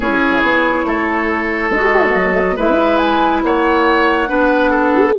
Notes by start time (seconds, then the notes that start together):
0.00 C#4 E4 G#4 C#5
0.42 B3
0.84 A3 A4
1.69 G#3 F#4 D#5
2.14 F#3
2.56 G#3 E4 B4 E5
2.97 G#5
3.43 A#3 C#5 F#5
4.27 B3 D4 B4
4.70 A4